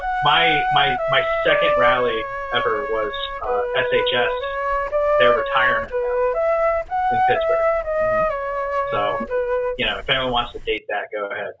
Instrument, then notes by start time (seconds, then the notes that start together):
flute
0.00 F#5
0.98 E5
1.47 D5
1.95 C#5
3.45 B4
4.40 C#5
4.91 D5
5.36 C#5
5.90 B4
6.34 E5
6.88 F#5
7.34 E5
7.84 D#5
8.29 C#5
9.29 B4